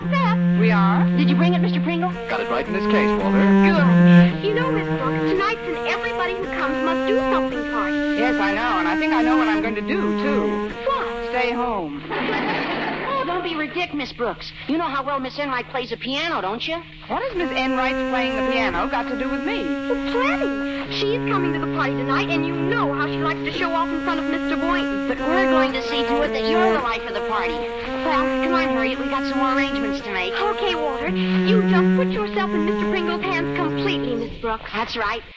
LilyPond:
\new Staff \with { instrumentName = "cello" } { \time 4/4 \tempo 4 = 56 f2 ais8 gis8 g8 f8 | dis4 ais4 c'4 d'4 | dis'4 gis4 ais4 dis4~ | dis1~ |
dis16 c'4~ c'16 cis'2 cis8~ | cis2 cis'4. c'8 | ais8 a8 ais4 c'4 cis'4 | ais4 fis4 gis4 cis4 | }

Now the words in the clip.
set. We are? Did you bring it, Mr. Pringle? Got it right in his case, Walter. Good. You know, Miss Brooks, tonight's an everybody who comes must do something party. Yes, I know, and I think I know what I'm going to do, too. What? Stay home. Oh, don't be ridiculous, Miss Brooks. You know how well Miss Enright plays the piano, don't you? What has Miss Enright's playing the piano got to do with me? Plenty. She's coming to the party tonight, and you know how she likes to show off in front of Mr. Boynton. But we're going to see to it that you're the life of the party. Well, come on, Harriet. We've got some more arrangements to make. Okay, Walter. You just put yourself in Mr. Pringle's hands completely, Miss Brooks. That's right.